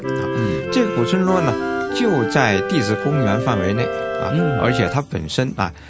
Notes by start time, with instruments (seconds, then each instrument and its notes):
0.00 tuba C3, clarinet E4 G4 C5
0.61 tuba F3, clarinet F4 A4
1.23 tuba C4, clarinet E4 G4 E5
1.58 clarinet F5
1.85 tuba B3, clarinet D4 G5
2.16 tuba A3, clarinet A4
2.49 tuba G3, clarinet G4 B4
3.09 tuba C4, clarinet C5 E5
3.39 clarinet D5
3.74 tuba A#3, clarinet E5
4.33 tuba A3, clarinet C4 F5